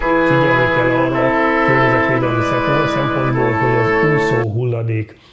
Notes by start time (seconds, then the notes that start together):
0.00 E3 E4 G#4 B4
1.10 C4 A4 E5
2.21 G#3 B4 D5
3.33 A3 A4 C#5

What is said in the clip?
Figyelni kell arra környezetvédelmi szempontból, hogy az úszó hulladék,